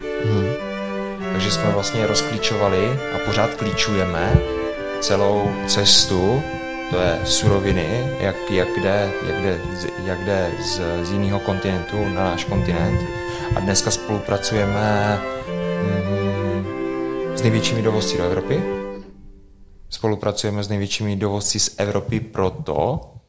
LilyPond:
<<
  \new Staff \with { instrumentName = "violin" } { \time 4/4 \tempo 4 = 101 d''2 e''4 f''4 | e''4 f''4 e''4 d''4~ | d''4 g''2.~ | g''2 a''4 g''4 |
a''2. g''4~ | g''4 a''2. | g''8 f''8 e''4 d''2 | c''2. b'4 | }
  \new Staff \with { instrumentName = "violin" } { \time 4/4 a'4 b'4 cis''4 d''4 | cis''4 d''4 cis''4 a'4 | g'8 a'8 b'4 c''2~ | c''1~ |
c''2 d''2 | c''2. d''4~ | d''4. c''4. b'4 | g'2 a'4 g'4 | }
  \new Staff \with { instrumentName = "viola" } { \time 4/4 fis'4 g'2 a'4~ | a'2. f'8 e'8 | d'2 e'2~ | e'2 f'4 g'4 |
f'1 | e'4 f'2. | g'2 a'4 g'8 f'8 | e'4 c'4 d'2 | }
  \new Staff \with { instrumentName = "cello" } { \time 4/4 d'4 g4 fis8 e8 d4 | a4 d'4 a4 d'8 c'8 | b8 a8 g4 c'2~ | c'2 f'4 e'4 |
f'4. e'8 d'8 c'8 ais4 | c'4 f4 f'8 e'8 d'8 c'8 | b4 c'4 f4 g4 | c4 e4 fis8 d8 g4 | }
>>